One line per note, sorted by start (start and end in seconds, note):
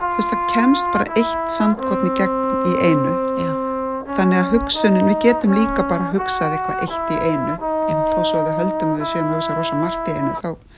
0.00 1.06 F4
1.06 1.77 E4
1.77 4.05 C4
4.05 4.74 C#4
4.74 5.44 D#4
5.45 6.16 C#4
6.17 6.88 F#4
6.89 7.59 E4
7.59 8.99 D#4
8.99 10.40 E4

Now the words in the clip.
þú veist það kemst bara eitt sandkotni gegn í einu Já. þannig að hugsunin, við getum líka bara hugsað eitthvað eitt í einu Einmitt. Þó svo að við höldum að við séum að hugsa rosa margt í einu þá,